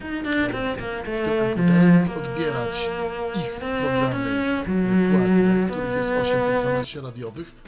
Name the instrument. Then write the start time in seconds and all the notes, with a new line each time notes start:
cello
0.00 D#4
0.24 D4
0.52 C4
0.79 A#3
1.05 A3
1.55 F3
2.06 A#3
3.61 C4
4.12 C#4
4.66 F#3
5.68 B3